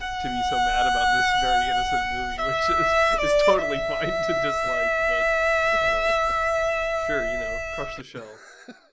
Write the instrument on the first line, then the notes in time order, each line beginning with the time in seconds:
violin
0.00 F#5
2.38 E5
3.18 D5
3.58 E5